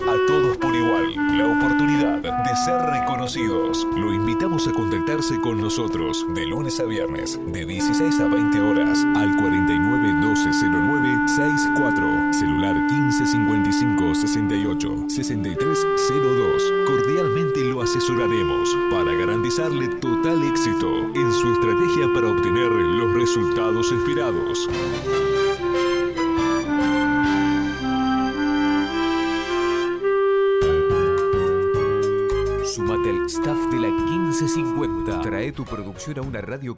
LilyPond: \new Staff \with { instrumentName = "clarinet" } { \time 4/4 \tempo 4 = 54 fis'8 e'8 d'4 b4 e'4~ | e'2. d'4~ | d'1~ | d'2 g'2 |
f'2 e'4 f'4~ | f'2~ f'8 g'8 f'8 e'8 | d'4 c'8 d'8 e'8 f'8 g'4~ | g'4. f'8 e'2 | }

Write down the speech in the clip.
a todos por igual la oportunidad de ser reconocidos. Lo invitamos a contactarse con nosotros de lunes a viernes de 16 a 20 horas al 49 12 09 64, celular 15 55 68 63 02. Cordialmente lo asesoraremos para garantizarle total éxito en su estrategia para obtener los resultados esperados invitados. Sumate al staff de la 1550. Trae tu producción a una radio